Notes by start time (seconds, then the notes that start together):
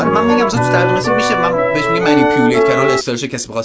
0.00 F#3 C#4 A#4 C#5
0.28 D4
0.40 E4
0.53 B2 D4 F#4 B4
1.03 B3 F#4 B4 D5
1.51 C#4 E4 E5
1.79 A4
2.00 D4 F#5
2.52 A3 C#4 E5
2.77 G4